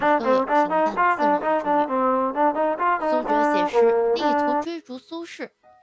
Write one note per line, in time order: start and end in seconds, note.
0.00 0.22 D4
0.24 0.47 C4
0.48 0.69 D4
0.69 0.92 D#4
0.96 1.17 F4
1.17 1.41 D4
1.41 1.64 D#4
1.64 1.87 D4
1.88 2.34 C4
2.34 2.54 D4
2.54 2.78 D#4
2.78 3.00 F4
3.00 3.23 D#4
3.27 3.72 D4
3.72 4.18 A#3
4.19 4.65 D4